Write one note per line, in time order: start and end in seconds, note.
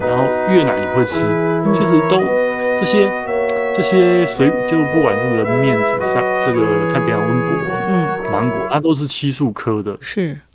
0.00 1.08 B3
0.00 1.07 D#4
0.00 1.09 F#4
0.00 1.64 B4
1.10 2.20 E3
1.10 2.21 E4
1.10 1.63 G#4
1.63 2.17 A#4
1.63 2.18 C#5
2.18 3.26 B3
2.18 5.47 F#4
2.18 3.25 B4
2.18 3.27 D#5
3.25 4.35 A#3
3.25 4.35 C#5
3.25 4.36 E5
4.36 4.91 B3
4.36 7.64 B4
4.36 5.43 D#5
4.92 5.45 A#3
5.43 6.00 G#3
5.43 6.00 E4
5.43 5.98 E5
6.00 6.53 F#3
6.00 6.54 F#4
6.00 6.54 D#5
6.53 7.62 E3
6.53 7.64 G#4
6.53 8.72 C#5
7.64 8.72 F#3
7.64 8.19 F#4
7.64 8.72 A#4
8.21 8.72 E4